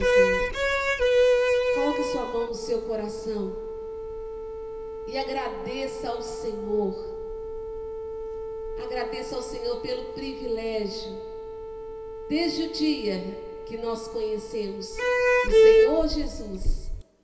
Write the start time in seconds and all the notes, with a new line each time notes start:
0.00 B4
0.53 C#5
0.99 B4
2.48 A4
14.98 B4
15.50 A4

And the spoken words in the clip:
o Senhor. Coloque sua mão no seu coração e agradeça ao Senhor Agradeço ao Senhor pelo privilégio, desde o dia que nós conhecemos o Senhor Jesus